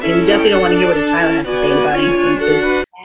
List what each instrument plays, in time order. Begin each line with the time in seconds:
0.00 cello C#4, viola E4, violin A4 E5
0.26 violin F#5
0.38 violin G5
0.49 cello D4, viola D4, violin F#5
0.73 violin D5
0.95 violin A5
1.20 cello C#4, viola E4
1.43 cello B3, viola F#4, violin D5 G#5
1.90 cello C#4, viola F4, violin C#5
2.14 cello D4
2.36 viola F#4, violin A4 F#5
2.62 violin B4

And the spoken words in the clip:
And we definitely don't want to hear what a child has to say about anything because yeah.